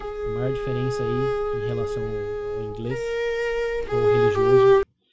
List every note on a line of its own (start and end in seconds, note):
0.00 2.90 G#4
2.90 3.87 A#4
3.87 4.35 G#4
4.35 4.83 G4